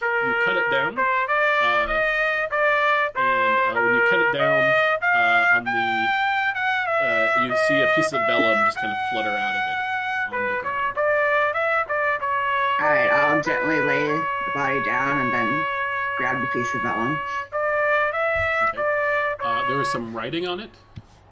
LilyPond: \new Staff \with { instrumentName = "trumpet" } { \time 4/4 \tempo 4 = 96 ais'4. c''8 d''4 dis''4 | d''4 c''4 ais'4 dis''4 | f''4 g''4. fis''8 e''4 | dis''4 e''4 fis''2~ |
fis''8 b'8 cis''8 d''4 e''8 d''8 cis''8~ | cis''8 d''4 b'4 cis''4.~ | cis''1 | d''4 e''4 d''4 cis''4 | }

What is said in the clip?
you cut it down, uh, and uh, when you cut it down uh, on the, uh, you see a piece of vellum just kind of flutter out of it on the ground. All right, I'll gently lay the body down and then grab the piece of vellum. Okay, uh, there is some writing on it.